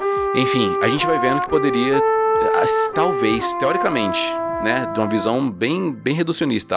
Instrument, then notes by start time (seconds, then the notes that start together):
trombone
0.00 G4
0.99 F4
1.48 G4
1.92 A4
2.93 G4
3.40 F4
3.88 E4